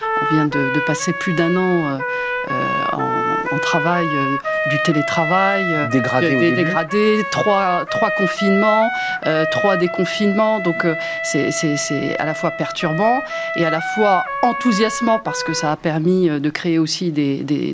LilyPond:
\new Staff \with { instrumentName = "trumpet" } { \time 4/4 \tempo 4 = 122 a'4 b'4 cis''2 | b'4 cis''4 a'4 b'4 | cis''4 dis''4 e''2 | dis''2 cis''2 |
dis''4 e''4 fis''8. e''16 dis''4 | e''1~ | e''2 dis''4 e''4 | fis''4 cis''2 b'4 | }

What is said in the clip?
on vient de, passer plus d'un an en, travail du télétravail, dégradé, des, dégradé trois, trois confinements, trois déconfinements. Donc c'est à la fois perturbant et à la fois enthousiasmant parce que ça a permis de créer aussi des, des,